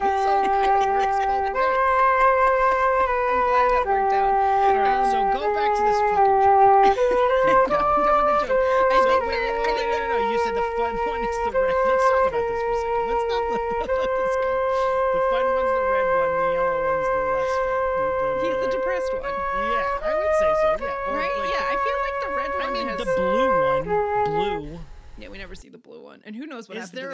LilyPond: \new Staff \with { instrumentName = "flute" } { \time 4/4 \tempo 4 = 78 g'2 c''2 | b'4 g'2 gis'4 | g'4 b'8 c''8 d''4 c''4 | ais'2. c''4 |
ais'2 c''2~ | c''1~ | c''4 cis''4 dis''4 cis''4~ | cis''2 c''4 gis'4 | }